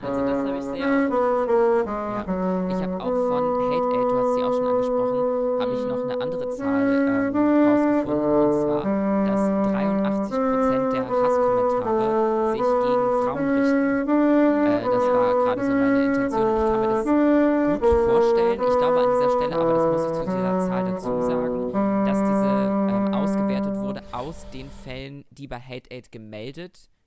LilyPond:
\new Staff \with { instrumentName = "bassoon" } { \time 4/4 \tempo 4 = 80 cis4 cis'8 b8 ais8 gis8 fis4 | b1~ | b8. cis'4 d'4 d4 g16~ | g4.~ g16 c'4 b4 a16~ |
a8. b4 cis'4 d'4 b16~ | b8. cis'4 a4 d'4 ais16~ | ais8. b4~ b16 e4 fis4 | b,4 g2. | }